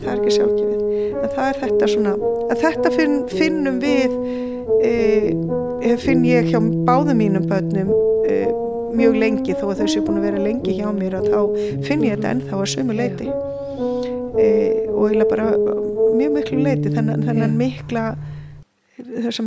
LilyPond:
\new Staff \with { instrumentName = "tuba" } { \time 4/4 \tempo 4 = 109 gis2 cis'4 gis4 | ais4 b4 fis4 b4~ | b8 a8 gis8 e8 b4 e4~ | e2~ e16 a4 ais8.~ |
ais16 c'4 cis'8 dis'8 e'8 cis'8 fis8.~ | fis16 gis4 cis2~ cis8. | cis'4 b4 a4 gis8 a8 | gis4 a4 d2 | }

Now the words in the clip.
það er ekki sjálfgefið. En það er þetta svona, en þetta finn, finnum við, e, finn ég hjá báðum mínum börnum e, mjög lengi þó að þau séu búin að vera lengi hjá mér að þá finn ég þetta Mhm. ennþá að sumu Já. E, og eiginlega bara mjög miklu leiti, þennan, þennan mikla þessar